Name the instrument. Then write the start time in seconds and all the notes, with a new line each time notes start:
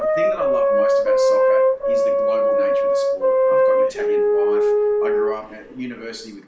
horn
0.00 D#5
0.37 C#5
1.05 C5
1.80 C#5
3.20 C5
3.94 G#4